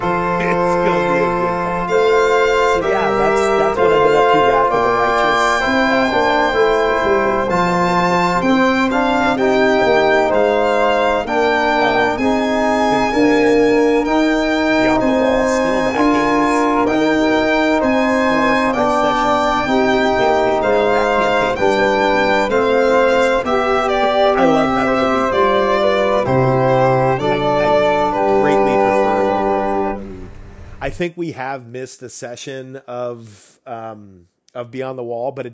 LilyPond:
<<
  \new Staff \with { instrumentName = "violin" } { \time 4/4 \tempo 4 = 64 c''2 f''4 e''4 | f''4 g''2. | a''4 g''8 f''8 g''4 f''4 | g''4 gis''2 g''4 |
gis''2 g''4 gis''4 | g''2 f''4 g''4 | f''4 e''8 d''8 e''4 d''4 | c''4 d''4 b'2 | }
  \new Staff \with { instrumentName = "flute" } { \time 4/4 a'2 c''4 ais'4 | c''4 d''4 c''2~ | c''2 g'4 c''4 | ais'4 gis'4 ais'2 |
c''4 ais'2 c''4 | d''4 g'4 c''4 b'4 | c''4 g'4. c''4 b'8 | g'4 a'4 g'2 | }
  \new Staff \with { instrumentName = "trombone" } { \time 4/4 f'2. g'4 | f'2 e'8 d'8 e'4 | f'4 c'8 d'8 dis'2 | d'4 dis'4 ais4 dis'4~ |
dis'4 f'4 dis'2 | d'4 dis'2 d'4 | c'4 g'2 f'4 | e'4 d'2. | }
  \new Staff \with { instrumentName = "tuba" } { \time 4/4 f2 a4 g4 | a4 ais4 c'8 ais8 a8 g8 | f4 c'4. ais8 gis4 | ais4 c'4 d'4 dis'4 |
c'4 d'4 dis'4 c'4 | b4 c'8 ais8 gis4 g4 | a4 b4 c'4 g4 | c4 fis4 g2 | }
>>